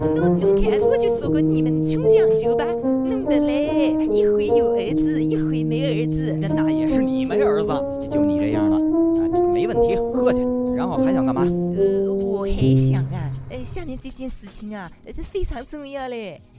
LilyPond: \new Staff \with { instrumentName = "tuba" } { \time 4/4 \tempo 4 = 148 dis8 f8 g8 gis8 ais4 dis4~ | dis4 a4 ais4 c'4 | d'4 dis'4 gis4 ais4 | dis1 |
dis'4 c'4 gis4 cis'4 | d'4 dis'4 e'4 f'4 | ais4 b2 c'4 | f4 g2 c4 | }